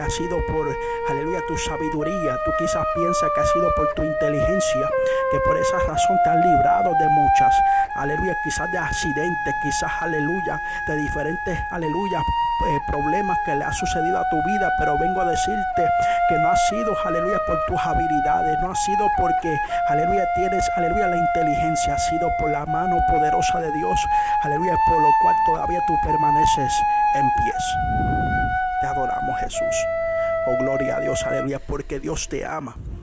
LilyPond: \new Staff \with { instrumentName = "flute" } { \time 4/4 \tempo 4 = 61 ais'2 dis''4 d''4 | dis''4 c''4 f''4 g''4 | gis''1 | ais''4 gis''4 fis''2 |
f''4 dis''4 fis''4 gis''8 fis''16 gis''16 | f''2. fis''4 | gis''4 a''4 gis''8 a''8 gis''4 | fis''2 e''2 | }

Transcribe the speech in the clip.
ha sido por, aleluya, tu sabiduría. Tú quizás piensas que ha sido por tu inteligencia, que por esa razón te has librado de muchas, aleluya, quizás de accidentes, quizás, aleluya, de diferentes, aleluya, eh, problemas que le ha sucedido a tu vida, pero vengo a decirte que no ha sido, aleluya, por tus habilidades, no ha sido porque, aleluya, tienes, aleluya, la inteligencia, ha sido por la mano poderosa de Dios, aleluya, por lo cual todavía tú permaneces en pies. Te adoramos, Jesús. Oh, gloria a Dios, aleluya, porque Dios te ama.